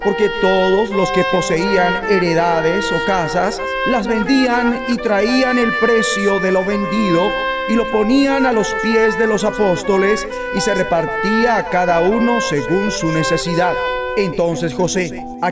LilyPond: \new Staff \with { instrumentName = "oboe" } { \time 4/4 \tempo 4 = 134 ais'2 c''4. ais'8~ | ais'8 a'8 ais'2. | c''4 ais'8 gis'8 ais'8 c''8 d''4~ | d''2. c''4~ |
c''2~ c''8 ais'8 a'4~ | a'4 b'4 cis''4 b'4~ | b'8 a'4. b'4 c''4 | b'4 c''4 b'2 | }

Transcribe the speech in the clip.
porque todos los que poseían heredades o casas las vendían y traían el precio de lo vendido y lo ponían a los pies de los apóstoles y se repartía a cada uno según su necesidad. Entonces José, a